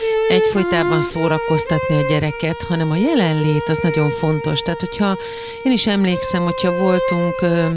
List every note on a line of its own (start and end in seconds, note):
0.00 0.55 A4
0.55 1.10 F4
1.14 1.65 A#4
1.65 2.20 C5
2.24 6.09 A#4
6.09 7.73 C5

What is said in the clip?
egyfolytában szórakoztatni a gyereket, hanem a jelenlét az nagyon fontos. Tehát, hogyha én is emlékszem, hogyha voltunk